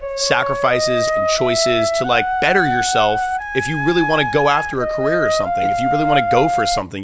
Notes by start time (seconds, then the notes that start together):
0.00 C#5
0.68 D#5
1.36 E5
2.03 F#5
3.38 G#5
4.77 D#5
5.44 F5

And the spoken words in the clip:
sacrifices and choices to like better yourself if you really want to go after a career or something if you really want to go for something.